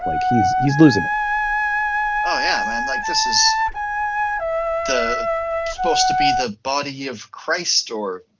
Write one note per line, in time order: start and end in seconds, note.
0.00 0.67 F#5
0.67 3.02 G#5
3.02 3.69 A5
3.74 4.39 G#5
4.39 5.74 E5
5.76 6.43 F#5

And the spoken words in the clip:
Like he's he's losing it. Oh yeah, man. Like this is the supposed to be the body of Christ or